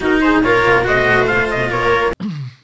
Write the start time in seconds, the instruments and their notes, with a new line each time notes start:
0.00 cello D#4, viola F#4, trumpet A#4
0.20 viola G#4, trumpet C5
0.42 cello A#3 F4, viola A#4, trumpet C#5
0.84 cello A3 F#4, viola C5, trumpet D#5
1.27 cello F4, trumpet F5
1.50 trumpet D#5
1.69 cello A#3, viola A#4, trumpet C#5